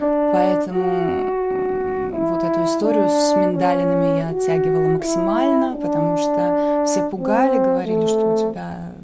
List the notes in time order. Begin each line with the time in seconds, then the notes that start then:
0.00 D4
0.69 F#4
2.12 E4
2.82 D4
3.53 C#4
4.29 F#4
4.99 E4
5.72 D4
7.18 C4
7.82 A3